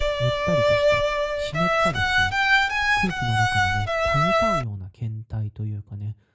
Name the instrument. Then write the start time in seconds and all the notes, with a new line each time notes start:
violin
0.00 D5
1.54 E5
1.94 F#5
2.31 G5
2.69 G#5
3.09 F#5
3.86 E5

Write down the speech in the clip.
ゆったりとした湿ったですね、空気の中のね、たゆたうような検体というかね、